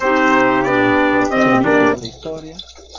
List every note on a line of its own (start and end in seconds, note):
0.00 0.64 C4
0.00 0.67 D#4
0.00 1.95 G4
0.00 0.63 C5
0.63 1.29 B3
0.63 1.31 D4
0.63 1.28 D5
1.29 1.62 C4
1.29 1.62 D#5
1.62 1.95 A#3
1.62 1.94 D4
1.62 1.95 D5